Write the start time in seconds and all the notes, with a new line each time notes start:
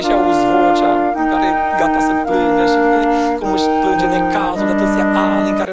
0.00 D4 F4 A#4 F5
1.13 D#4 G5
2.24 A#3 D4 F5
3.40 D#3 D#4 G5
3.96 F3
4.53 G3 D4 D#5